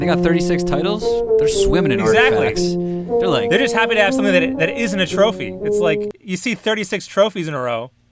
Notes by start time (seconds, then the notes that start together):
0.00 F3
1.01 A#3
1.26 A3
1.53 G3
2.02 A3
2.54 F3
3.08 A#3
4.07 C4
4.54 C#4
5.11 F#3
5.60 G#3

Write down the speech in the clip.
They got 36 titles. They're swimming in Exactly. artifacts. They're like, They're just happy to have something that that isn't a trophy. It's like you see 36 trophies in a row.